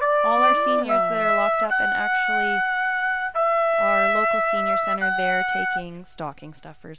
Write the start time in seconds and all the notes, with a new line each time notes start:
0.00 D5
0.88 E5
1.69 F#5
3.34 E5
5.00 F#5